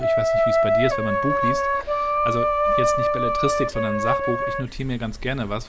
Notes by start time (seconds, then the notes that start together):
0.00 E5
0.90 C#5
1.86 D5
3.73 C#5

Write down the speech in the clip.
Ich weiß nicht, wie es bei dir ist, wenn man ein Buch liest. Also jetzt nicht Belletristik, sondern ein Sachbuch. Ich notiere mir ganz gerne was,